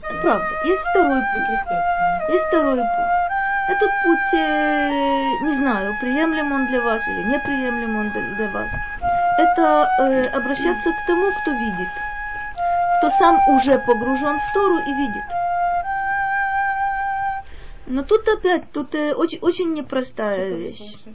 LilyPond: \new Staff \with { instrumentName = "flute" } { \time 4/4 \tempo 4 = 110 dis''4. f''8 g''4 f''4 | dis''4 f''4 g''2~ | g''4 ais''4 gis''2~ | gis''1~ |
gis''8 f''4 fis''4 gis''4.~ | gis''2. f''4 | g''4 gis''2. | f''4 g''2. | }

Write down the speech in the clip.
правда, есть второй путь. Есть второй путь. Этот путь, э, не знаю, приемлем он для вас или неприемлем он для, для вас. Это э, обращаться к тому, кто видит, кто сам уже погружен в Тору и видит. Но тут опять, тут э, очень, очень непростая вещь.